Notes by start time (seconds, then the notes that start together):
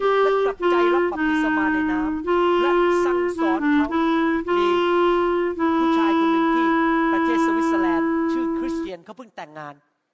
0.00 G4
0.59 F4
1.13 D#4
2.23 F4
3.35 E4
3.58 D4
3.88 E4
4.44 F4
5.55 E4